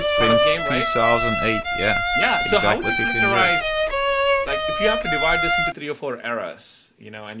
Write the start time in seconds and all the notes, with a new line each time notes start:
0.00 D5
0.56 E5
1.64 F5
2.81 G5
3.34 F5
3.60 D#5
3.90 C#5
4.47 D#5
5.04 F5